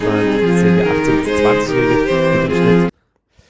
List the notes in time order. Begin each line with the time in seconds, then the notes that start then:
0.00 G#3 C4 D#4 G#4
0.23 G3
0.42 F3 F4
0.63 G#4
0.83 D#3 D#4 A#4
1.05 G4
1.24 G#3 G#4 C5
1.66 D#3 G4 A#4
2.05 E3 C4 C5
2.47 F3 F4 G#4